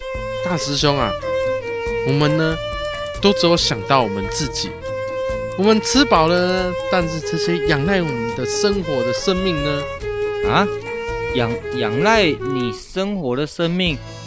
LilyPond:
\new Staff \with { instrumentName = "violin" } { \time 4/4 \tempo 4 = 150 c''2 d''4 c''4 | ais'4. c''8 d''2 | c''4 ais'2. | c''2 ais'2 |
c''2 gis'2 | ais'4 gis'4 c''4 cis''4~ | cis''4 gis'2 ais'4~ | ais'4 gis'2 fis'4 | }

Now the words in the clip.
大师兄啊，我们呢都只有想到我们自己。我们吃饱了，但是这些仰赖我们的生活的生命呢？啊，仰仰赖你生活的生命？